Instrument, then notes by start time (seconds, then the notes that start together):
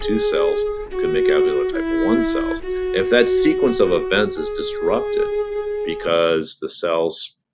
viola
0.00 G#4
0.91 F#4
1.72 E4
2.62 F#4
4.36 G#4